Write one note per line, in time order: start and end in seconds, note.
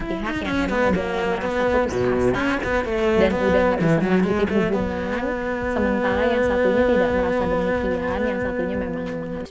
0.00 0.23 E4
0.25 0.45 D#4
0.45 0.69 C#4
0.69 0.93 B3
0.95 1.41 A#3
1.41 1.88 B3
1.90 2.35 B2
2.35 2.58 C#4
2.63 2.84 B3
2.84 3.30 A3
3.30 3.78 B3
3.80 4.01 E3
4.01 4.23 F#3
4.23 4.47 G#3
4.49 4.72 A3
4.72 9.45 B3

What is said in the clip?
pihak yang emang udah merasa putus asa dan udah nggak bisa ngelanjutin hubungan sementara yang satunya tidak merasa demikian yang satunya memang memang harus